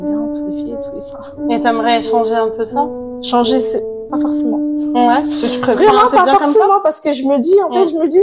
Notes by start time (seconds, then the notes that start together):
0.00 D4
0.68 C#4
1.37 D4
2.02 A3
2.70 B3
3.42 A3
4.09 D4
5.44 B3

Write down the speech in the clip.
bien, tout est fait, tout est ça. Et t'aimerais changer un peu ça? Changer pas forcément. Ouais. Tu préfères vraiment pas forcément parce que je me dis en fait je me dis